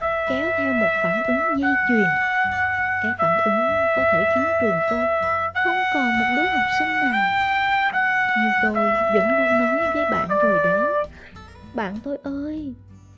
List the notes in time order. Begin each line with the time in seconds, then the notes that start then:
0.00 E5
1.61 F#5
3.18 E5
5.54 F#5
7.12 G5
7.92 F#5
8.74 E5
10.29 D5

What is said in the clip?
kéo theo một phản ứng dây chuyền. Cái phản ứng có thể khiến trường tôi không còn một đứa học sinh nào. Như tôi vẫn luôn nói với bạn rồi đấy. Bạn tôi ơi